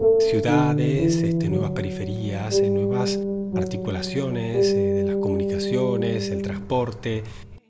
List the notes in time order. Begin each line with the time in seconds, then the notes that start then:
0.00 A3
0.45 D3
0.98 E3
1.48 F#3
2.50 G3
3.51 F#3
4.53 G3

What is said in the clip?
ciudades, este, nuevas periferias, eh, nuevas articulaciones eh, de las comunicaciones, el transporte,